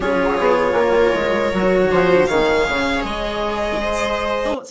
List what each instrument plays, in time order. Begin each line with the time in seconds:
0.00 bassoon C#4, cello F4, viola G#4, violin C#5
0.39 bassoon B3
0.73 bassoon A#3, viola A#4
1.14 bassoon G#3
1.53 bassoon F#3, cello F#4
1.91 bassoon F3, viola C5
2.26 bassoon D#3, cello G#4, viola C#5, violin F5
2.69 bassoon C#3
3.04 bassoon G#3, violin D#5
3.81 viola C5